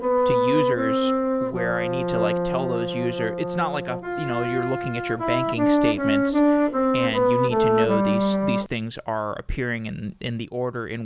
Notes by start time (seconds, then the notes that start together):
0.00 B3
0.75 C4
1.52 F3
4.01 F4
5.19 E4
5.56 D4
5.96 C#4
6.32 D4
6.72 C4
7.12 B3
7.49 A3
7.87 G3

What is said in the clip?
to users where I need to like tell those user it's not like a you know you're looking at your banking statements and you need to know these these things are appearing in in the order in